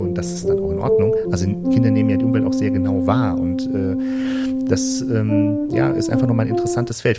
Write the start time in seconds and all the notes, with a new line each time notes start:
0.00 F3
0.43 G3
0.85 A3
1.24 F3
1.63 C4
5.28 D4
5.72 E4
6.10 C4
6.49 F4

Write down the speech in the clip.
Und das ist dann auch in Ordnung. Also Kinder nehmen ja die Umwelt auch sehr genau wahr. Und äh, das ähm, ja, ist einfach nochmal ein interessantes Feld.